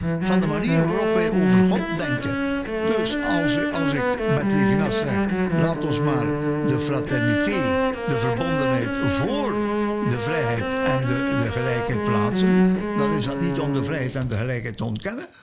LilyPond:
\new Staff \with { instrumentName = "cello" } { \time 4/4 \tempo 4 = 136 e8 fis8 gis8 e8 a4 fis4 | e'8 d'8 cis'4 a4 d'4~ | d'8 cis'8 b8 a8 g4 a8 g8 | fis8 e8 d2. |
d'4 c'4 ais4 c'4 | cis'4 gis2 ais4 | c'4 cis'4 ais4 gis4 | fis4 gis4 cis2 | }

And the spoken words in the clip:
van de manier waarop wij over God denken. Dus als, als ik met Levinas zeg, laat ons maar de fraternité, de verbondenheid voor de vrijheid en de, de gelijkheid plaatsen, dan is dat niet om de vrijheid en de gelijkheid te ontkennen,